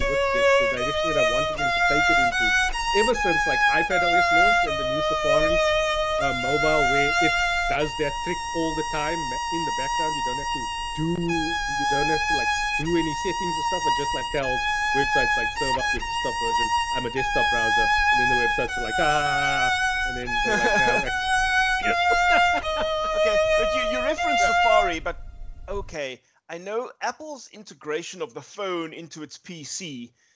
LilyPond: \new Staff \with { instrumentName = "violin" } { \time 4/4 \tempo 4 = 77 cis''4 dis''4 f''4 fis''8 ais''8 | gis''4 f''4 dis''2 | f''2 ais''2~ | ais''2~ ais''8 gis''4.~ |
gis''8 ais''2 gis''4. | ais''16 gis''16 ais''4. gis''2 | fis''2 gis''4 fis''4 | f''4 dis''2 f''4 | }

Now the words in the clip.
with DeX, the direction that I wanted them to take it into ever since like iPad OS launched and the new Safari uh, mobile, where it does that trick all the time in the background. You don't have to do you don't have to like do any settings or stuff. It just like tells websites like serve up your desktop version. I'm a desktop browser, and then the websites are like ah, and then they're like no, okay, but you you reference yeah. Safari, but okay, I know Apple's integration of the phone into its PC